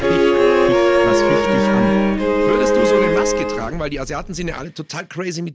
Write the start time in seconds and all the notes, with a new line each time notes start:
0.00 C#4 F4 G#4 C#5
0.37 C4
0.71 A#3 A#4
1.08 G#3
1.44 G3 D#4
2.18 G#3 G#4 C5